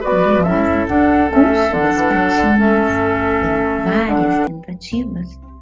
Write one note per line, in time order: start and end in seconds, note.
0.00 0.44 B3
0.00 0.44 F#4
0.00 0.43 B4
0.00 0.43 D5
0.43 0.87 C#4
0.43 0.89 E4
0.43 4.47 A4
0.43 0.86 E5
0.87 1.30 D4
0.87 1.28 D4
0.87 1.30 F#5
1.28 1.70 A3
1.28 1.70 C#4
1.28 1.73 E5
1.70 1.91 D3
1.70 2.55 D4
1.70 2.58 F#5
1.96 2.13 E3
2.13 2.34 F#3
2.35 2.57 D3
2.55 4.06 A3
2.55 4.04 C#4
2.55 4.06 E5
4.06 4.47 D3
4.06 4.47 D4
4.06 4.47 F#5